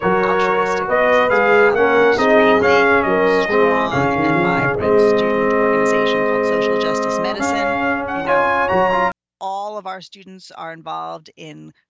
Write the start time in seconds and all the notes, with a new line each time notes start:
0.00 F#3 F#4 A#4 C#5
0.87 B3 B4 D#5
1.29 G#3 G#4 F5
1.73 A#3 C#4 A#4 F#5
2.16 C4 D#4 G#4 D#5
2.61 C#4 F5
3.02 F#3 A#4 D#5
3.47 G#3 C4 G#4
3.90 C#3 C#4 F5
4.15 D#3
4.34 F3
4.57 C#3
4.78 G#3 C4 D#5
7.37 C#4 F5
8.07 F#5
8.25 F4 C#5 G#5
8.68 F#3 F#4 A#5
8.92 F4